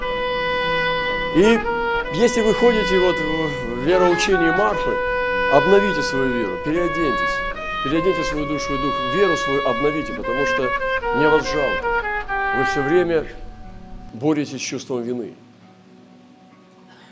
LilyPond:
\new Staff \with { instrumentName = "oboe" } { \time 4/4 \tempo 4 = 147 b'2.~ b'8 ais'16 gis'16 | ais'4 b'2.~ | b'4. a'8 gis'8 fis'4 b'8~ | b'1~ |
b'8 cis''2 dis''4 c''8~ | c''8 cis''2.~ cis''8~ | cis''4 c''4 cis''8 c''8 ais'4 | c''4 ais'8 gis'8 g'2 | }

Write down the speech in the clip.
И если вы ходите вот в вероучении Марфы, обновите свою веру, переоденьтесь. Переоденьте свою душу и дух, веру свою обновите, потому что мне вас жалко. Вы все время боретесь с чувством вины.